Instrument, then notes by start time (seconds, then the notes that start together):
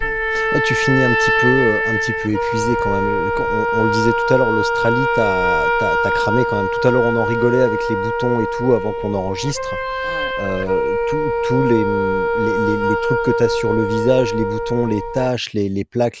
oboe
0.00 A4
2.33 A#4
9.55 C5
10.66 A#4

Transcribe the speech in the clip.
tu finis un petit peu, euh, un petit peu épuisé quand même. On, le disait tout à l'heure, l'Australie, t'as as, cramé quand même. Tout à l'heure, on en rigolait avec les boutons et tout avant qu'on enregistre. Euh, tous les, les, les, trucs que t'as sur le visage, les boutons, les taches, les, les plaques,